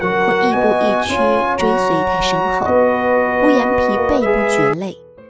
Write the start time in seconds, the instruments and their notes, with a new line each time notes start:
0.00 tuba F#3, trombone F#4, horn A#4, trumpet F#5
0.51 tuba B3, horn D#5, trumpet G#5
1.07 tuba C#4, trombone F4, horn C#5
1.57 tuba F#3, trombone F#4, trumpet A#5
2.64 tuba B3, horn B4, trumpet D#5
3.96 tuba A#3
4.21 tuba G#3, trombone G#4, trumpet E5